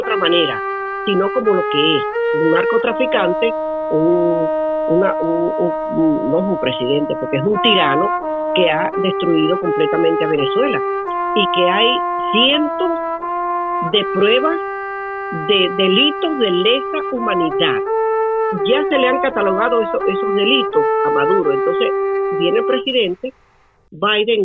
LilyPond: \new Staff \with { instrumentName = "trombone" } { \time 4/4 \tempo 4 = 84 g'2 gis'4 ais'4 | dis'1~ | dis'2~ dis'8 f'4 dis'8~ | dis'8 g'4 gis'4 g'4 f'8~ |
f'4. e'4 f'4 g'8~ | g'1 | f'8 g'8 a'4 g'8 f'8 e'4 | g'4 a'4 g'2 | }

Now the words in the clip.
otra manera, sino como lo que es, un narcotraficante, un, una, un, no es un presidente, porque es un tirano que ha destruido completamente a Venezuela y que hay cientos de pruebas de delitos de lesa humanidad. Ya se le han catalogado esos delitos a Maduro. Entonces viene el presidente Biden